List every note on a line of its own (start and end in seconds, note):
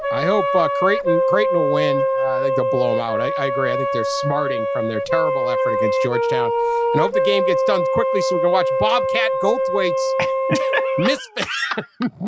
0.00 1.02 C#5
1.03 3.05 C5
3.05 5.08 C#5
5.08 6.08 C5
6.08 7.10 A#4
7.11 11.18 C5